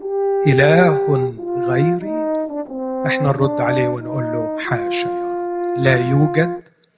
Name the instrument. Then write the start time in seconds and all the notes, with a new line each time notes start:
horn
0.00 G4
1.37 F4
2.00 D#4
2.48 D4
2.68 C4
3.32 D4
3.98 D#4
4.64 F4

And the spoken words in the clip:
إله غيري؟ إحنا نرد عليه ونقول له حاشا يا رب. لا يوجد